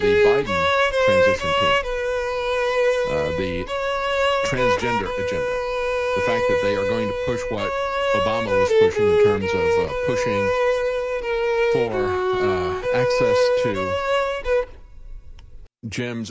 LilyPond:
\new Staff \with { instrumentName = "violin" } { \time 4/4 \tempo 4 = 131 gis'4 cis''4 c''4 cis''4 | b'1 | cis''2 b'8 ais'8 b'4~ | b'1~ |
b'8 cis''2 b'8 a'8 gis'8~ | gis'8 ais'4 b'2~ b'8~ | b'8 ais'4. fis'2 | b'2 cis''4. b'8 | }